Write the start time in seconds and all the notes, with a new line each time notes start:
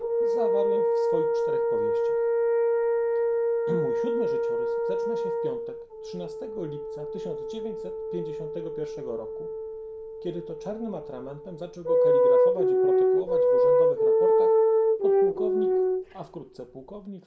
0.00 A#4
5.89 A4
11.85 B4
12.55 F#4
13.27 B4
13.96 A4
15.00 G4
15.36 F#4